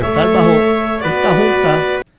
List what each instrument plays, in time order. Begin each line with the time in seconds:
0.00 double bass A3, viola A4, trumpet C#5, clarinet E5
0.99 double bass B3, viola F#4, trumpet B4, clarinet D5